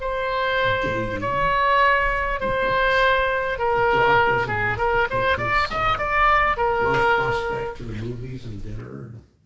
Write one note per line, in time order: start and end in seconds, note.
0.00 1.20 C5
1.20 2.40 C#5
2.40 3.58 C5
3.58 4.47 A#4
4.47 4.77 G#4
4.78 5.08 A#4
5.10 5.37 C5
5.37 5.67 D5
5.70 5.98 D#5
5.98 6.56 D5
6.56 7.76 A#4